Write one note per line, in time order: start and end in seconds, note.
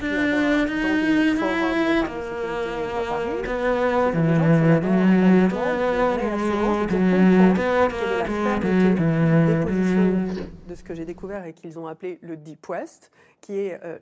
0.00 0.67 D4
0.67 1.36 D#4
1.36 2.05 E4
2.06 3.44 A#3
3.45 4.13 B3
4.13 4.82 E3
4.82 5.50 F#3
5.50 6.19 B3
6.19 6.88 G#3
6.89 7.55 F#3
7.55 7.90 B3
7.90 8.24 A#3
8.27 8.61 G#3
8.62 8.97 F#3
8.97 9.66 E3
9.67 10.36 F#3